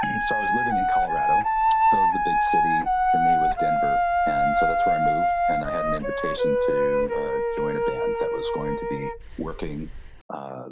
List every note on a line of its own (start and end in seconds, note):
0.00 0.70 G#5
0.70 1.05 F#5
1.07 1.42 G#5
1.43 2.12 A5
2.12 2.82 G#5
2.83 3.54 F#5
3.56 5.63 F5
5.63 5.99 D#5
6.01 6.37 C#5
6.37 7.07 B4
7.07 9.19 A#4